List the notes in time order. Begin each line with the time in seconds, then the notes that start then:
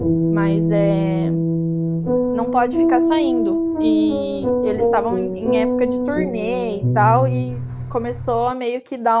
0.00 E3
2.06 B3
2.73 E4
3.74 D#4
4.08 C#4
4.43 B3
4.78 A#3
5.09 F#3
5.45 B3
6.15 F#3
6.81 B2